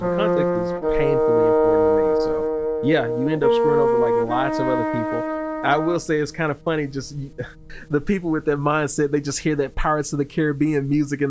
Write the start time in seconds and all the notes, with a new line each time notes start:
0.00 F3
0.81 D#3
3.41 A#3
4.27 D#4
5.98 D#3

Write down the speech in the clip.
But context is painfully important to me. So yeah, you end up screwing over like lots of other people. I will say it's kind of funny. Just the people with that mindset, they just hear that Pirates of the Caribbean music in